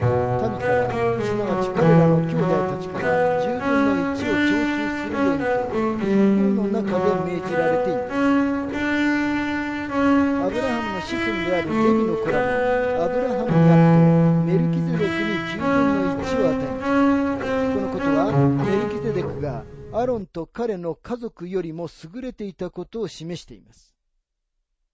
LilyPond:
\new Staff \with { instrumentName = "double bass" } { \time 4/4 \tempo 4 = 100 b,4 b8 ais8 gis8 fis8 e4 | fis4 b4 cis'4 d'4~ | d'8 cis'8 b8 a8 g4. fis8~ | fis8 b4 cis'4 d'4.~ |
d'8 cis'4 dis'4 e'4 a8~ | a8 b2 e4.~ | e4 e'4 cis'4 c'4 | cis'4 c'4 cis'8 cis8 gis4 | }